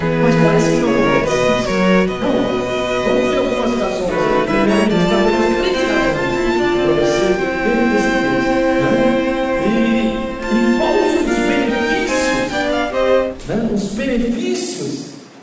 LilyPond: <<
  \new Staff \with { instrumentName = "violin" } { \time 4/4 \tempo 4 = 144 b'2 cis''4 dis''4 | cis''4 dis''2.~ | dis''4.~ dis''16 b'4 e''8 ais''8 a''16~ | a''4.~ a''16 g''4 a''4~ a''16~ |
a''8. g''2.~ g''16~ | g''1~ | g''4 a''2 f''4 | g''4 gis''4 g''8 f''8 dis''4 | }
  \new Staff \with { instrumentName = "violin" } { \time 4/4 gis'2~ gis'8 ais'8 b'4 | ais'4 b'2.~ | b'4.~ b'16 fis'4 b'8 cis''8 d''16~ | d''8. c''2. d''16~ |
d''4.~ d''16 c''2~ c''16~ | c''1~ | c''2. ais'4~ | ais'4 c''4 d''4 c''4 | }
  \new Staff \with { instrumentName = "viola" } { \time 4/4 b4 e'2 fis'4~ | fis'1~ | fis'4.~ fis'16 dis'4 e'4 f'16~ | f'4.~ f'16 e'4 f'4~ f'16~ |
f'4.~ f'16 e'2~ e'16~ | e'1~ | e'4 f'2. | dis'2 d'4 g'4 | }
  \new Staff \with { instrumentName = "cello" } { \time 4/4 e2 cis4 b,4 | fis4 b,2.~ | b,4.~ b,16 a4 g4 f16~ | f16 g8 a8 ais8 c'4 f'8 e'8 d'16~ |
d'16 c'8 ais4 c'2~ c'16~ | c'1~ | c'4 f'4 dis'4 d'4 | dis'4 c'4 b4 c'4 | }
>>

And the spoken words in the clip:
Mas parece que não acontece isso. Bom, Vamos ver algumas razões aqui. Eu quero ministrar pelas três razões hoje aqui para você dentro desse texto. Né? E, e quais os benefícios, né? os benefícios